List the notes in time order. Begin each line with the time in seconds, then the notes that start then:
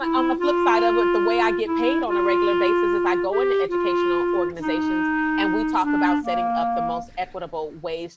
0.00 E4
0.37 F4
1.63 E4
2.07 F4
3.29 G4
3.68 F4
4.59 D#4
5.81 D4
6.21 A#3